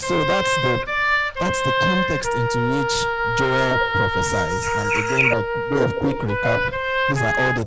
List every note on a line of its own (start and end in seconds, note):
0.02 0.86 C5
0.86 1.31 D5
1.35 2.24 C5
2.24 6.27 A#4
6.27 6.71 B4
6.71 7.14 C5
7.14 7.59 G#4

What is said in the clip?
so that's the that's the context into which Joel prophesies. And again, by way of quick recap, these are all the